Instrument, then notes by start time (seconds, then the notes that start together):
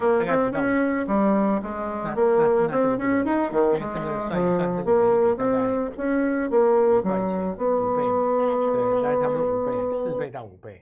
bassoon
0.00 A#3
0.27 C4
0.51 C#4
1.07 G3
1.62 G#3
2.15 A#3
2.71 C4
2.97 C#4
3.25 D#4
3.51 D#3
3.79 G#3
4.32 F3
4.84 A#3
5.37 C4
5.97 C#4
6.50 A#3
7.03 F#3
7.57 B3